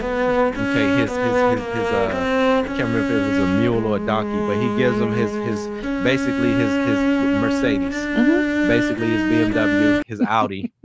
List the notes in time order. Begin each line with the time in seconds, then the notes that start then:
0.00 B3
0.56 C#4
1.07 B3
1.57 A#3
2.11 C4
2.66 C#4
3.73 G#3
5.82 C#4
7.91 D4
8.98 D#4
9.52 D4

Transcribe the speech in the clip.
Yeah. Okay. His his his his uh can't remember if it was a mule or a donkey, but he gives him his his basically his his Mercedes, Mhm. basically his BMW, his Audi.